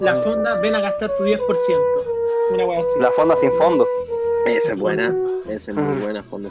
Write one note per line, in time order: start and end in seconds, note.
0.00 1.02 D5
1.05 1.39 C#5
1.39 2.05 B4
2.05 2.72 A#4
2.72 4.08 B4
4.08 4.76 A#4
4.77 5.45 F#4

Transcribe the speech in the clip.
La fonda, ven a gastar tu 10%. Una wea así. La fonda sin fondo. Esa es buena. Esa es muy buena, fondo